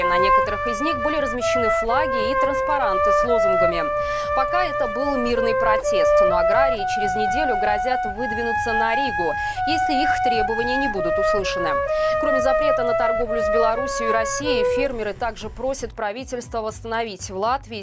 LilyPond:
\new Staff \with { instrumentName = "flute" } { \time 4/4 \tempo 4 = 129 c''4 d''2 e''4 | c''2 d''4 e''4 | d''2.~ d''8 c''8~ | c''8 d''4 e''4 fis''4.~ |
fis''4. gis''2~ gis''8~ | gis''8 fis''2 gis''4 dis''8~ | dis''8 cis''4 dis''2 e''8~ | e''8 dis''4 cis''4. b'4 | }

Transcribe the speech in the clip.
На некоторых из них были размещены флаги и транспаранты с лозунгами. Пока это был мирный протест, но аграрии через неделю грозят выдвинуться на Ригу, если их требования не будут услышаны. Кроме запрета на торговлю с Беларусью и Россией, фермеры также просят правительство восстановить в Латвии